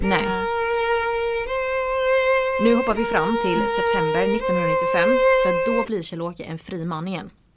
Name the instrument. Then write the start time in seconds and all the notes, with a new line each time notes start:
violin
0.02 A#4
1.46 C5
2.95 A#4
4.40 C5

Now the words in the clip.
Nej. Nej. Nu hoppar vi fram till mm. september 1995. För då blir Kjell-Åke en fri man igen.